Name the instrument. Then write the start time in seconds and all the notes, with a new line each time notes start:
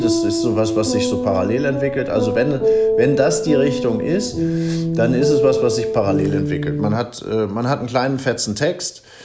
tuba
0.00 E4
0.85 B3
1.70 C#4
2.15 B3
2.59 A3
3.45 B3
4.33 E3
5.17 A3
6.06 D3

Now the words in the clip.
Das ist sowas, was sich so parallel entwickelt. Also wenn, wenn das die Richtung ist, dann ist es was, was sich parallel entwickelt. Man hat, äh, man hat einen kleinen fetzen Text,